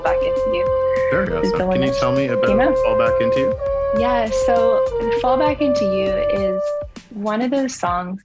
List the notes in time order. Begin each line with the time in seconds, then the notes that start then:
0.00 C5
1.29 A#4
1.65 C#5
2.27 C5
3.58 C#5
4.28 C5
4.91 A#4
5.23 C5
5.58 D5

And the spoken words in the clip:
Back Into You. Very awesome. Can you tell me about Fall Back Into You? Yeah, so Fall Back Into You is one of those songs